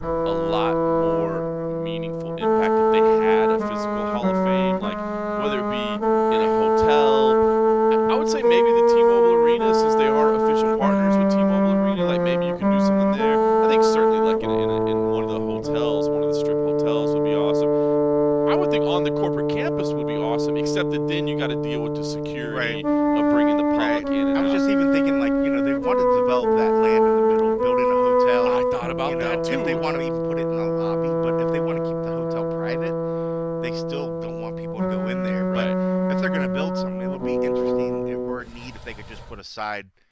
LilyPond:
\new Staff \with { instrumentName = "bassoon" } { \time 4/4 \tempo 4 = 50 e2 a4 gis8 fis8 | gis4 a2 ais4 | a4 g4 f8 g8 a4 | a,4 d2.~ |
d2. d'4 | cis'4. b8 a4 b4 | e1~ | e4 fis2 b,4 | }